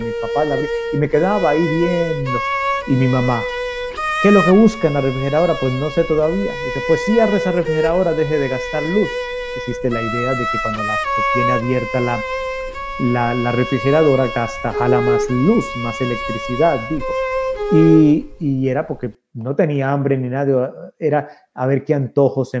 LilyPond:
\new Staff \with { instrumentName = "viola" } { \time 4/4 \tempo 4 = 106 ais'2 b'2 | cis''4 b'2 dis''4 | cis''2. b'4~ | b'4. ais'8 b'2~ |
b'4. e''4. dis''8 cis''8~ | cis''8 c''2 cis''4.~ | cis''2 gis'4 cis''4~ | cis''2 c''4 gis'4 | }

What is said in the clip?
mis papás, la y me quedaba ahí viendo, y mi mamá, ¿Qué es lo que busca en la refrigeradora? Pues no sé todavía. Dice, pues si abre esa refrigeradora, deje de gastar luz. Existe la idea de que cuando se tiene abierta la, la, refrigeradora, gasta, jala más luz, más electricidad, digo. Y, y, era porque no tenía hambre ni nada, era a ver qué antojo se